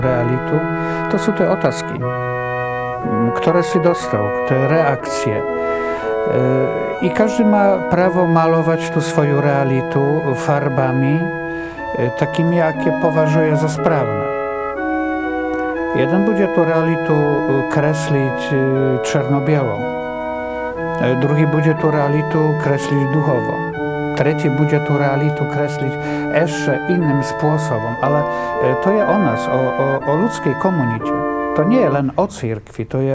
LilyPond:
<<
  \new Staff \with { instrumentName = "trumpet" } { \time 4/4 \tempo 4 = 60 b'2 dis''4 cis''4 | dis''4 e''4 fis''2 | gis''2.~ gis''8. a''16~ | a''8. gis''8. fis''16 e''4 fis''4 gis''16~ |
gis''2~ gis''8. fis''4~ fis''16~ | fis''8. gis''4 a''2 fis''16~ | fis''2~ fis''8 g''8 a''4~ | a''4 g''4 a''4 d''4 | }
  \new Staff \with { instrumentName = "horn" } { \time 4/4 gis'2 b'4 ais'4 | b'8 ais'8 gis'4 cis''4 b'4~ | b'2.~ b'8. cis''16~ | cis''8. dis''4 cis''4. b'8.~ |
b'4.~ b'16 cis''2 b'16~ | b'4.~ b'16 a'2~ a'16~ | a'1 | d''2 e''4 a'4 | }
  \new Staff \with { instrumentName = "trombone" } { \time 4/4 e'2 fis'2~ | fis'4 e'2 dis'4 | e'1~ | e'8. dis'4 gis'4 fis'4 e'16~ |
e'2.~ e'8. dis'16~ | dis'8. e'2 cis'4 d'16~ | d'2. e'4 | f'2 e'4 f'4 | }
  \new Staff \with { instrumentName = "tuba" } { \time 4/4 e2 b,4 fis4 | b4 cis'8 b8 a4 b4 | e2~ e8. e'4 cis'16~ | cis'8. c'4 cis'4 dis'4 e'16~ |
e'4~ e'16 dis'8 cis'8 b8 a4 b16~ | b8. e4 fis4. e8 d16~ | d2 d'4 cis'4 | b8 a8 b4 cis'4 d'4 | }
>>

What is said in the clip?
realitu, to są te otázky, które si dostał, te reakcje. E, I każdy ma prawo malować tu swoją realitu farbami takimi, jakie poważuje za sprawne. Jeden bude tú realitu e, kresliť e, černo-bielo. E, druhý bude tú realitu kresliť duchovo. Tretí bude tú realitu kresliť ešte iným spôsobom. Ale to je o nás, o, o, o ľudskej komunite. To nie je len o církvi, to je